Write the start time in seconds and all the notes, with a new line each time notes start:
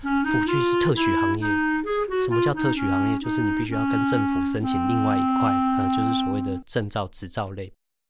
0.03 C#4
0.24 D#4
0.46 F4
0.93 E4
1.39 D#4
1.83 G#4
2.07 F#4
2.28 F4
2.53 D#4
2.75 C#4
3.20 D#4
3.68 C#4
4.59 C4